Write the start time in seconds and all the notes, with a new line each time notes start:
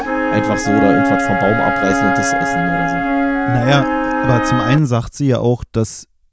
0.00 C4 D#4 G#4 G#5
0.62 C#4 F5
1.82 C#3
3.03 C#4
3.33 F#5
3.59 C4 D#4 G#5
4.25 D#5